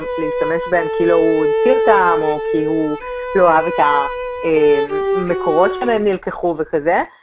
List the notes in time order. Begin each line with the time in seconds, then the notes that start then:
0.00 B4
0.72 A4
3.00 B4
4.54 A4
4.89 G4
5.28 F#4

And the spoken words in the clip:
להשתמש בהם כי לא הוא המציא אותם, או כי הוא לא אהב את המקורות שמהם נלקחו וכזה.